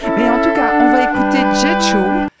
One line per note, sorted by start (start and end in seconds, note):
0.00 0.55 C#4
0.00 0.57 E4
0.00 1.12 A4
0.00 0.55 E5
0.55 1.13 D4
0.55 1.72 D4
0.55 1.13 F#5
1.12 2.28 G3
1.12 2.28 B4
1.12 2.28 G5
1.74 2.02 E4
2.02 2.28 D4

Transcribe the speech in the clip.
mais en tout cas, on va écouter Jay Chou.